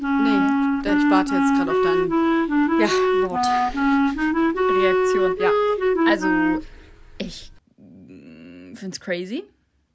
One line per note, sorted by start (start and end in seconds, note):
0.00 0.82 C#4
0.85 1.25 D4
1.25 1.66 C#4
1.66 2.07 F#4
2.07 2.47 E4
2.47 2.67 D4
2.67 2.86 E4
2.86 3.27 F#4
3.30 3.71 B3
3.72 4.13 C#4
4.14 4.32 D#4
4.32 4.53 E4
4.54 5.36 F#4
5.36 5.77 G#4
5.77 5.95 F#4
5.95 6.15 E4
6.17 6.58 D#4